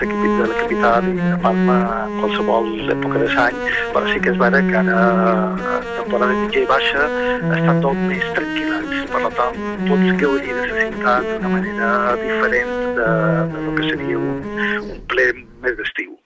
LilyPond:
\new Staff \with { instrumentName = "cello" } { \time 4/4 \tempo 4 = 129 gis4 ais8 gis8 fis8 f8 fis4 | gis2 cis4 cis'8 b8 | ais8 gis8 fis2. | b8 ais8 gis4 ais4 b4 |
e4 fis8 ais8 dis'4 cis'8 b8 | ais8 gis8 fis4 cis'8 b8 a8 gis8 | a8 fis8 gis4 a4 b4 | e4 dis4 cis4 gis4 | }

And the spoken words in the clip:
capi- de la capital i de Palma en qualsevol època de l'any, però sí que és vera que ara, en temporada mitja i baixa, està tot més tranquil·lat. Per tant, pots gaudir de la ciutat d'una manera diferent de, de lo que seria un, un ple més d'estiu.